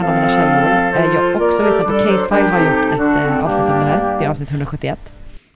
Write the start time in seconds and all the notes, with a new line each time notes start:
0.00 F3 C4 A4 F5
0.92 F4 C5
1.37 A#3 A#4 D5
1.60 A3 G4
1.82 G3 D4 A4
2.06 F#3 C5
2.29 G3 D4 G4 A#4
2.52 C3 D#4 A4
2.96 D3 D4 F#4
3.22 C4
3.43 G2 A#3 D4 G4